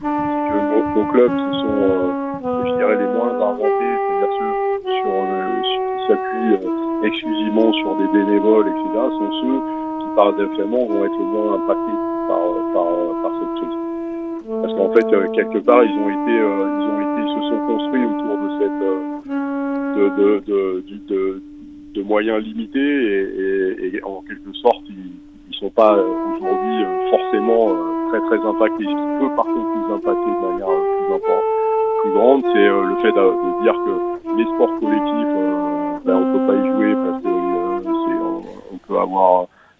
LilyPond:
\new Staff \with { instrumentName = "saxophone" } { \time 4/4 \tempo 4 = 50 d'4 cis'4 b4 g'4 | fis'4. e'8 dis'2~ | dis'4 e'2. | a4 d'2. |
cis'4 d'2.~ | d'4. e'8 fis'4 e'4 | d'8 e'8 f'8 g'8 a'4 f'4~ | f'8 e'8 d'4 c'4 f'8 e'8 | }